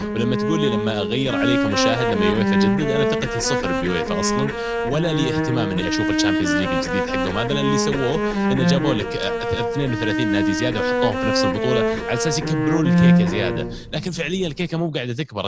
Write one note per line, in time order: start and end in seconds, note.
0.00 1.26 G#3
1.30 1.72 C#4
1.72 1.93 C4
1.93 2.14 A#3
2.14 2.35 G#3
2.36 2.79 G3
2.80 3.23 A3
3.24 3.43 A#3
3.43 3.63 B3
3.63 3.85 C4
3.87 4.06 A#3
4.06 4.49 G#3
4.50 4.91 A#3
4.91 5.77 D#3
5.79 6.43 D#4
6.43 6.63 D4
6.63 6.85 C4
6.86 7.08 B3
7.08 7.30 C4
7.30 7.49 A#3
7.49 7.92 G#3
7.95 8.13 A#3
8.13 8.34 G#3
8.34 8.56 G3
8.59 8.77 F3
8.77 8.98 D#3
9.02 9.87 A#3
9.87 10.73 D#4
10.73 11.13 B3
11.13 11.54 C4
11.54 11.97 A3
11.98 12.41 A#3
12.43 12.83 D#3
12.83 13.26 F3
13.29 13.72 A#2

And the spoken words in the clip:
ولما تقول لي لما أغير عليه كمشاهد لما يويفا جدد أنا ثقتي صفر بيويفا أصلا ولا لي اهتمام إني أشوف ال Champions League الجديد حقهم. هذا اللي سووه إنه جابوا لك 32 نادي زيادة وحطوهم في نفس البطولة على أساس يكبرون الكيكة زيادة. لكن فعليا الكيكة مو قاعدة تكبر.